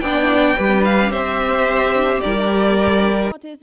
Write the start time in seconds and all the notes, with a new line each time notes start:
0.00 B3 D4 D5 G5
0.56 G3 G4 B4
0.84 F5
1.10 C4 C5 E5
2.20 G3 A#4 D5